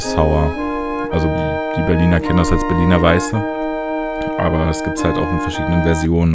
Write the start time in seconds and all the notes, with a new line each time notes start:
0.00 C4 D#4 G#4 G#5
0.54 D4 F4 A#4
1.09 D#4 G5
1.91 G#5
2.21 D4 F4 A#5
3.04 G#5
3.31 D#4 G5
4.96 D4 F4 G#5
5.52 D#4 G5